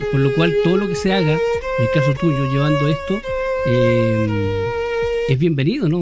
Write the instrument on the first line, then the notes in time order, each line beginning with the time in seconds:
violin
0.00 G#4
1.07 A#4
1.61 C5
2.16 C#5
3.22 C5
4.27 A#4